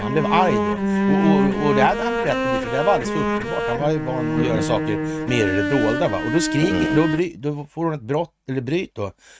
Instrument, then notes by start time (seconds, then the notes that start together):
cello
0.00 G#3
0.76 G3
1.53 G#3
1.89 A#3
2.27 C4
2.63 A#3
3.03 G#3
3.42 A#3
3.78 D#3
5.28 D4
6.06 D#4